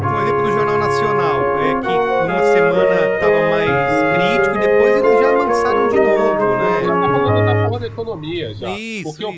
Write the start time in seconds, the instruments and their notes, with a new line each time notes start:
0.00 tuba C#3, trombone F4, horn G#4, trumpet C#5
1.37 tuba C#4
1.61 tuba C4
1.82 tuba A#3, trombone F#4, horn A#4, trumpet F#5
2.08 horn C5
2.27 tuba G#3, trombone G#4, horn C#5, trumpet F5
2.73 tuba F#3, trombone A#4, trumpet D#5
3.17 tuba G#3, trombone G#4, horn C5
3.65 tuba C#3, horn C#5, trumpet F5
3.87 tuba D#3
4.12 tuba F3
4.34 tuba G3
4.54 tuba G#3, horn C5, trumpet D#5
5.01 tuba A3, trombone F4, trumpet F5
5.24 trumpet D#5
5.35 trumpet F5
5.45 tuba A#3, horn A#4, trumpet C#5
5.68 tuba G#3
5.91 tuba G3, trombone D#4, trumpet D#5
6.16 trumpet C#5
6.37 tuba G#3, horn G#4, trumpet C5
6.58 tuba F#3
6.80 tuba F3, trombone C#4, trumpet C#5
7.07 tuba C#3
7.25 tuba G#2, trumpet D#5